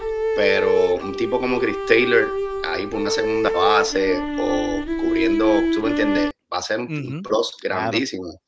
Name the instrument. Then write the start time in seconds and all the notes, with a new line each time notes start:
viola
0.00 A4
1.00 G4
2.93 A4
3.90 D4
4.86 E4
5.83 D4